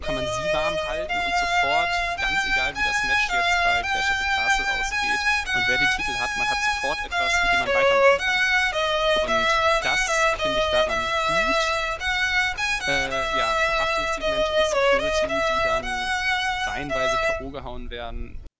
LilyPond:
\new Staff \with { instrumentName = "violin" } { \time 4/4 \tempo 4 = 110 dis''2 f''2 | g''4 gis''4 f''4 g''4~ | g''4 gis''4 fis''4 gis''4~ | gis''4 f''4 cis''4 fis''4 |
dis''4 e''4 fis''8 e''8 dis''4 | e''2 fis''4 gis''8 fis''8 | e''2 dis''4 cis''8 dis''8 | e''4 fis''2 e''4 | }